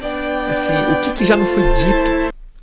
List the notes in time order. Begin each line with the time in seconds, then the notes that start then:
0.00 B3 D4 D5 G5
1.16 A3 F4 C5 A5
1.76 E4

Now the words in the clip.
assim, o que, que já não foi dito?